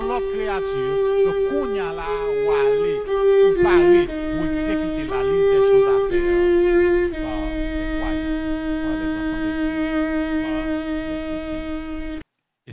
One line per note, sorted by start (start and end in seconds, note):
0.00 2.02 G4
2.03 3.05 G#4
3.06 3.56 G4
3.56 4.07 F4
4.07 5.08 D#4
5.08 6.10 G4
6.10 7.11 F4
7.11 12.20 D#4